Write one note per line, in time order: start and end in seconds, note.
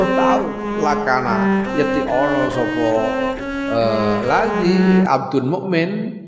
0.00 0.41 C4
0.41 1.25 G#3
1.27 1.65 G3
1.65 2.07 C4
2.10 2.52 D4
2.53 2.94 D#4
2.94 3.36 C4
3.39 3.81 C#4
3.81 4.24 G#3
4.24 4.44 A#3
4.44 4.65 G#3
4.65 5.06 F#3